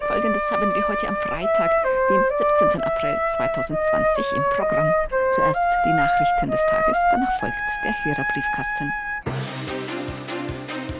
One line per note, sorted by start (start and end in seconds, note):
0.00 1.39 D5
1.40 1.84 E5
1.84 2.30 C5
2.30 2.76 D5
2.77 3.69 E5
3.70 4.15 D#5
4.15 4.60 C#5
4.60 5.06 D#5
5.11 5.53 C5
5.53 6.46 F5
6.47 6.92 D#5
6.92 7.15 F5
7.15 7.38 F#5
7.38 9.23 G#5